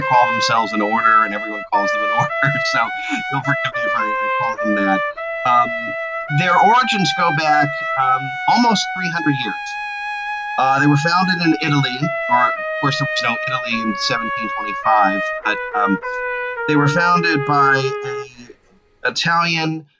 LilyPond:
\new Staff \with { instrumentName = "trumpet" } { \time 4/4 \tempo 4 = 105 c''4 e''2 d''4 | e''4 fis''4 e''8 d''8 c''4 | d''4 e''2 fis''4 | g''4 e''4 fis''2 |
gis''1 | fis''4 e''4 dis''2 | cis''2 dis''4 b'8 ais'8 | b'4 ais'4 gis'2 | }